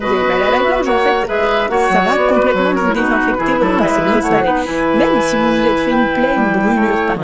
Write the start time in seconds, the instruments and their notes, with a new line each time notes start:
0.00 bassoon B2, clarinet F#4, oboe B4, flute D#5
0.45 bassoon B3
0.62 flute E5
0.84 bassoon A#3, oboe C#5, flute F#5
1.26 bassoon G#3, clarinet G#4, oboe B4, flute E5
1.68 bassoon A#3, clarinet F#4, oboe C#5, flute F#5
1.89 bassoon F#3
2.10 flute D5
2.16 bassoon B3
2.34 oboe B4
2.53 bassoon F#3, flute C#5
2.75 oboe A#4
2.85 clarinet E4
2.93 bassoon B2, clarinet D#4, oboe F#4, flute B4
3.37 bassoon E3, clarinet E4, oboe G#4
3.60 bassoon F#3, oboe A4
3.80 bassoon G#3, oboe B4, flute E5
4.21 bassoon A3, oboe C#5, flute F#5
4.42 bassoon B3, clarinet D#4, oboe B4
4.64 bassoon E3, clarinet E4, flute G#5
5.90 flute G5
6.34 bassoon G3
6.75 bassoon A3, oboe C#5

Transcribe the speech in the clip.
vous avez mal à la gorge. En fait, euh, ça va complètement vous désinfecter votre, ah, palais. Même si vous vous êtes fait une plaie, une brûlure par